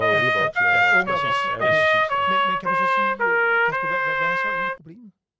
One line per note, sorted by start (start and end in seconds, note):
0.00 0.53 D#5
0.55 1.06 F5
1.06 1.59 C#5
1.59 2.09 D#5
2.09 2.62 C#5
2.65 3.18 C5
3.19 3.72 A#4
3.72 4.78 C5